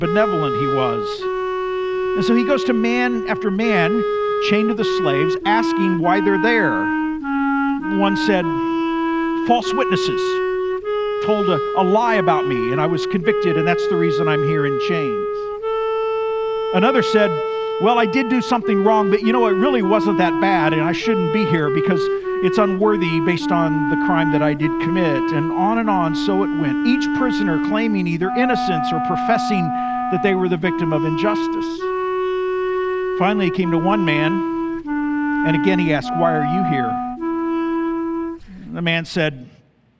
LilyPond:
\new Staff \with { instrumentName = "clarinet" } { \time 4/4 \tempo 4 = 50 gis'4 fis'2 gis'4 | fis'8 e'8 dis'4 cis'8 dis'8 e'4 | fis'4 gis'4 fis'4 gis'4~ | gis'4 a'2~ a'8 g'8 |
fis'8 e'4 a'8 g'8 fis'8 e'8 d'8~ | d'8 e'4 d'2 b8~ | b4. e'4 fis'4. | e'4 d'4 b4 e'4 | }